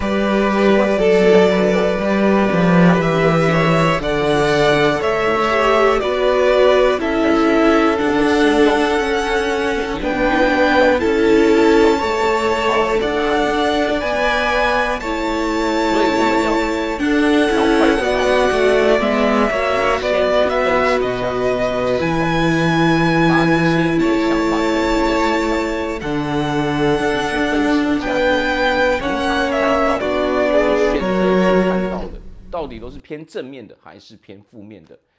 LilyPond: <<
  \new Staff \with { instrumentName = "violin" } { \time 4/4 \tempo 4 = 60 d''2. e''4 | fis''4 e''4 d''4 e''4 | fis''2 g''4 a''4~ | a''4 fis''4 gis''4 a''4~ |
a''4 fis''2 e''4 | d''8 e''8 dis''4 gis''2 | a''2 fis''2 | g''4 fis''8 e''8 d''4 cis''4 | }
  \new Staff \with { instrumentName = "violin" } { \time 4/4 b'4 a'8 b'2 cis''8 | d''4 cis''4 b'4 a'4~ | a'2 b'4 a'4 | cis''4 d''2 cis''4~ |
cis''4 a'4 d''4. cis''8 | b'1 | cis''2 a'2 | b'4 cis''4 fis'8 gis'8 ais'4 | }
  \new Staff \with { instrumentName = "viola" } { \time 4/4 g'4 a'4 g'2 | a'4. g'8 fis'4 e'4 | d'4 cis'4 d'4 e'4 | a'2 b'4 e'4~ |
e'4 d'8 e'8 fis'4 b8 fis'8~ | fis'2 e'2~ | e'2 d'2~ | d'4 cis'4 d'4 fis'4 | }
  \new Staff \with { instrumentName = "cello" } { \time 4/4 g4 fis4 g8 f8 e4 | d4 a4 b4 cis'4 | d'4 cis'4 b4 cis'4 | a4 d'4 b4 a4~ |
a4 d'8 cis'8 b8 a8 gis8 ais8 | b4 b,4 e2 | a2 d4 d'4 | b4 ais4 b4 fis4 | }
>>